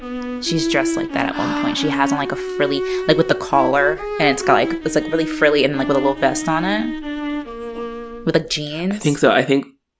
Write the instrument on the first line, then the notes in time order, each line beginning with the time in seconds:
viola
0.00 B3
0.46 E4
1.09 C#4
1.34 D4
1.76 C#4
2.19 F#4
3.52 E4
3.74 F#4
3.97 G#4
4.39 F#4
4.61 E4
4.80 D#4
5.74 D4
6.15 D#4
7.02 D4
7.45 A#3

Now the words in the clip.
she's dressed like that at one point. She has on like a frilly, like with the collar, and it's got like it's like really frilly and like with a little vest on it, with like jeans. I think so. I think